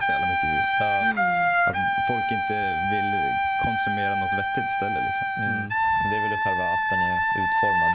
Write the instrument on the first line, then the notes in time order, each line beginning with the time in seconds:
trumpet
0.00 G5
1.15 F5
1.73 G5
5.69 A5